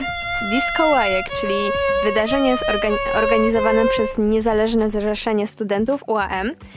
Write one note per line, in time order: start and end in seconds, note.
0.00 1.28 F5
1.29 2.24 C#5
2.25 2.88 D#5
2.88 3.52 C#5
3.53 4.17 C5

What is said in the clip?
Disco Łajek, czyli wydarzenie zorgan- organizowane przez Niezależne Zrzeszenie Studentów UAM